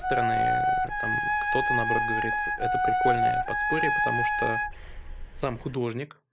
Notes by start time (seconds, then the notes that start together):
0.00 F#5
0.88 G#5
2.57 F#5
3.45 G#5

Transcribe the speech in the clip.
стороны, там кто-то, наоборот, говорит, это прикольное подспорье, потому что сам художник